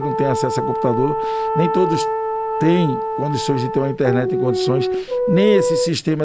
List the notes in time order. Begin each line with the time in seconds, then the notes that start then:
0.00 A4
4.03 G4
4.20 F#4
5.07 B4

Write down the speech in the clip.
não têm acesso a computador, nem todos têm condições de ter uma internet em condições, nem esse sistema